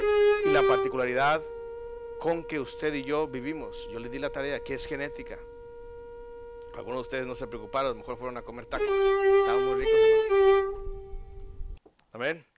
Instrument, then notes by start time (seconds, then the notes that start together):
violin
0.00 G#4
0.43 G4
0.89 A#4
8.77 G#4
8.87 G4
9.83 A4
10.28 G4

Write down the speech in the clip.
y la particularidad con que usted y yo vivimos. Yo le di la tarea, ¿qué es genética? Algunos de ustedes no se preocuparon, a lo mejor fueron a comer tacos. Estaban muy ricos, hermanos. Amén.